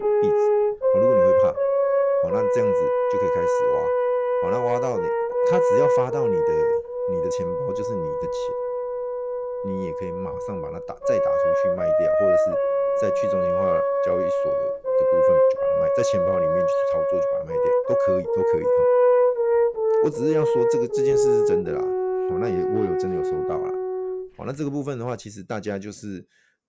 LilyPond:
\new Staff \with { instrumentName = "horn" } { \time 4/4 \tempo 4 = 79 gis'4 c''4 cis''4 b'4~ | b'2~ b'8 ais'8 b'4 | ais'4 b'2.~ | b'2~ b'8 cis''4 dis''8~ |
dis''8 cis''2. c''8~ | c''8 cis''2~ cis''8 b'8 cis''8 | ais'8 b'4 ais'8 a'8 ais'4 gis'8~ | gis'8 fis'2.~ fis'8 | }